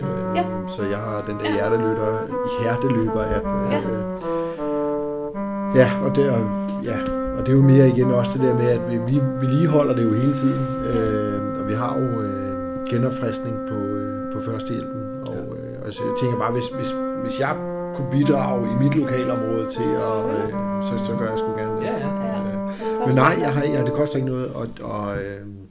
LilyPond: \new Staff \with { instrumentName = "bassoon" } { \time 4/4 \tempo 4 = 79 fis4 gis4 a4 b4 | a8 g8 fis8 e8 d4 g4~ | g4 c'4 f8 g8 a8 f8 | c'1~ |
c'1~ | c'4 b4 c'4 f4 | g4 c'4 a4 g4 | a4 g4 a4 d4 | }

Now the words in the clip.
Øh, Ja. Så jeg har den der Ja. hjerteløber, hjerteløber-app. Ja. Øh, ja, og det, og, ja, og det er jo mere igen også det der med, at vi, vi vedligeholder det jo hele tiden. Ja. Øh, og vi har jo øh, genopfriskning på, øh, på førstehjælpen. Og, øh, og så jeg tænker bare, hvis, hvis, hvis jeg kunne bidrage i mit lokalområde til at, øh, så, så gør jeg sgu gerne det. Ja, ja. Ja. Øh, Og men nej, jeg har, ja, det koster ikke noget, og, og, øh,